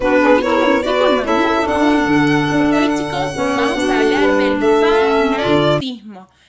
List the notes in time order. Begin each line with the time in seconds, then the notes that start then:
0.00 B3 D4 F#4 B4
0.20 G#4
0.41 E4 A#4 C#5
0.82 F#4 B4 D5
1.23 C#4 E4 A4 E5
1.63 D4 F#5
2.06 D3
2.51 D4
2.71 E5
2.88 F#5
3.12 C#4
3.34 B3 C#4 C#5
3.56 A#3
3.73 B3 D4 F#4
3.96 A3
4.15 G3 B4
4.59 A3 A4 E5
4.99 C#4
5.37 F4 D5
5.45 D3